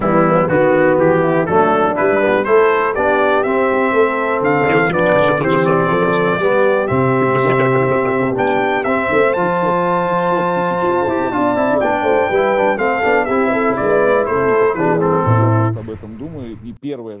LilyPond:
<<
  \new Staff \with { instrumentName = "trumpet" } { \time 4/4 \tempo 4 = 122 e'4 fis'4 g'4 a'4 | b'4 c''4 d''4 e''4~ | e''4 f''4 d''4 c''8 d''8~ | d''2 e''2~ |
e''4 g''4 e''4 a''4~ | a''1 | g''2 f''4 e''4 | d''4 c''4 b'8 a'4. | }
  \new Staff \with { instrumentName = "horn" } { \time 4/4 b4 fis'4. e'8 d'4~ | d'4 a'4 g'2 | a'2 d'4 g'4 | a'4 g'2.~ |
g'2~ g'8 c''4.~ | c''2. d''4~ | d''8 c''8 b'4 a'4 g'8 a'8 | b'4 a'4 gis'4 e'4 | }
  \new Staff \with { instrumentName = "trombone" } { \time 4/4 g4 b2 a4 | e'8 b8 e'4 d'4 c'4~ | c'2 b4 c'4~ | c'4 b4 c'2~ |
c'4 d'4 c'4 f'4~ | f'2~ f'8 g'8 f'8 e'8 | d'4 e'8 d'8 c'8 d'8 e'4~ | e'2 d'8 c'4. | }
  \new Staff \with { instrumentName = "tuba" } { \time 4/4 e4 dis4 e4 fis4 | g4 a4 b4 c'4 | a4 d8 e8 f8 d8 e4 | f4 g4 c2 |
c'4 b4 c'8 a8 f4~ | f2 f'8 e'8 d'8 c'8 | b8 a8 g4 a8 b8 c'4 | gis4 a4 e4 a,4 | }
>>